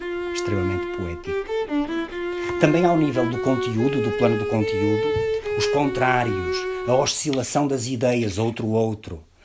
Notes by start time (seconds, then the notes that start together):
0.00 F4
1.25 G4
1.47 A4
1.67 D4
1.88 E4
2.10 F4
3.13 E4
3.32 F#4
3.77 G#4
4.58 A4
5.43 G#4
5.82 F#4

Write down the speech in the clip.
extremamente poético. Também ao nível do conteúdo, do plano do conteúdo, os contrários, a oscilação das ideias outro-outro,